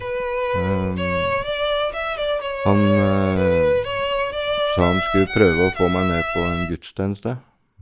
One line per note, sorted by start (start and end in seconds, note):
0.00 0.95 B4
0.96 1.44 C#5
1.44 1.92 D5
1.93 2.17 E5
2.17 2.41 D5
2.41 3.36 C#5
3.36 3.84 B4
3.84 4.32 C#5
4.32 4.80 D5
4.80 5.26 E5
5.26 5.74 F#5
5.74 6.70 E5